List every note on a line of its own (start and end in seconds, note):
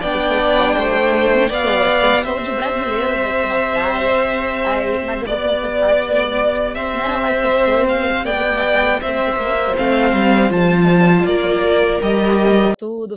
0.00 0.76 B3
0.00 1.50 D4
0.00 0.75 D5
0.00 1.51 G5
0.76 1.50 A3
0.76 1.48 C5
1.48 2.24 B3
1.48 9.75 G4
1.48 2.23 D5
1.48 2.23 F5
2.23 5.24 C4
2.23 5.25 C5
2.23 5.23 E5
5.25 6.75 B3
5.25 6.75 D5
5.25 6.74 D5
6.74 8.25 C4
6.74 8.24 C5
6.74 7.87 E5
7.88 8.25 F5
8.24 9.00 B3
8.24 8.99 D5
8.24 9.00 G5
9.01 9.36 C4
9.01 11.26 C5
9.01 9.76 E5
9.36 9.73 A#3
9.76 10.12 A3
9.76 10.49 C4
9.76 10.51 F5
10.12 10.50 G3
10.49 11.24 F3
10.49 11.99 F4
10.49 11.26 A5
11.24 11.99 A#3
11.24 12.74 A#4
11.24 12.01 D5
12.01 12.74 G3
12.01 12.74 G4
12.01 12.74 D#5